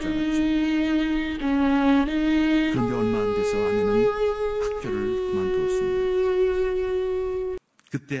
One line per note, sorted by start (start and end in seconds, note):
0.00 1.38 D#4
1.40 2.06 C#4
2.06 2.75 D#4
2.76 4.83 G#4
4.84 7.58 F#4